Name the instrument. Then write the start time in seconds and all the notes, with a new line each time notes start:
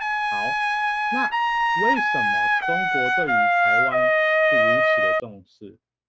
trumpet
0.00 G#5
1.31 A#5
1.96 G#5
2.61 F#5
3.27 F5
3.91 D#5